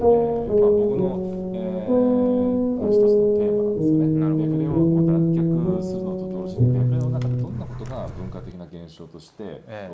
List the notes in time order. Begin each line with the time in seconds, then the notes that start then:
0.00 A#3
0.48 G#3
0.95 F#3
1.86 B3
2.82 G#3
3.75 D#3
4.71 E3
5.62 F#3
6.58 B2